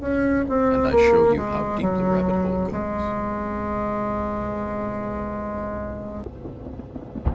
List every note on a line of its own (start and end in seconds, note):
0.00 0.45 C#4
0.48 0.90 C4
0.90 1.35 A#3
1.36 1.80 G#3
1.81 2.70 F#3
2.72 6.24 G#3